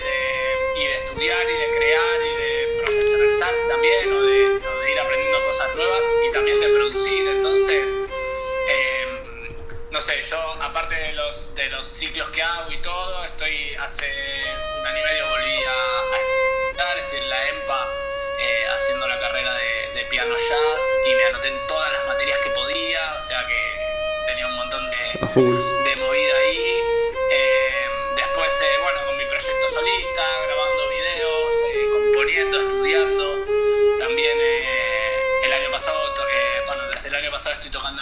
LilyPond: \new Staff \with { instrumentName = "violin" } { \time 4/4 \tempo 4 = 52 c''4 ais'4. gis'8 ais'8 g'8 | c''4 ais'8 gis'8 g'4 c''4 | ais'1~ | ais'8 dis''4 c''4 cis''4.~ |
cis''4. ais'8 c''8 cis''4. | dis''2 cis''8 c''8 ais'8 c''8 | cis''4. c''16 ais'16 c''4 ais'8 gis'8 | g'4 gis'8 ais'8 c''4 cis''4 | }